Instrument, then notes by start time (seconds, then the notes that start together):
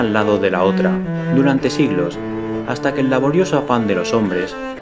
cello
0.00 A3
0.53 F#3
1.04 E3
1.60 D3
2.12 A2
2.67 D3
3.72 A3
4.26 D4
4.50 C4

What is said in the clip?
al lado de la otra, durante siglos, hasta que el laborioso afán de los hombres